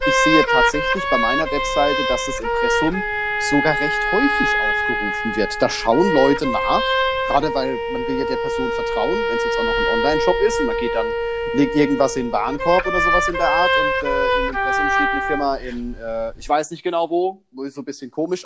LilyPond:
\new Staff \with { instrumentName = "oboe" } { \time 4/4 \tempo 4 = 124 c''4 ais'8 c''8 cis''4 c''4~ | c''4 ais'4 gis'2~ | gis'1~ | gis'16 ais'4 c''2 ais'8.~ |
ais'1~ | ais'1~ | ais'2 c''8 d''4 c''8~ | c''4 b'4 g'2 | }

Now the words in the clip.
Ich sehe tatsächlich bei meiner Webseite, dass das Impressum sogar recht häufig aufgerufen wird. Da schauen Leute nach, gerade weil man will ja der Person vertrauen, wenn es jetzt auch noch ein Online-Shop ist und man geht dann, legt irgendwas in den Warenkorb oder sowas in der Art und äh, im Impressum steht eine Firma in, äh, ich weiß nicht genau wo, wo es so ein bisschen komisch